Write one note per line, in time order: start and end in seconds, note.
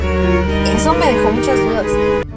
0.00 0.43 F#3
0.00 0.22 F#4
0.00 1.12 A#4
0.00 0.44 C#5
0.22 0.44 F4
0.43 0.88 G3
0.43 2.22 D#4
0.43 0.89 D#5
0.89 1.35 G#3
0.89 1.33 B4
1.13 1.34 G#4
1.33 1.77 D#3
1.33 1.79 G4
1.33 1.78 A#4
1.77 2.21 G#3
1.77 2.23 G#4
1.77 2.23 B4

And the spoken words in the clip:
eso me dejó muchas dudas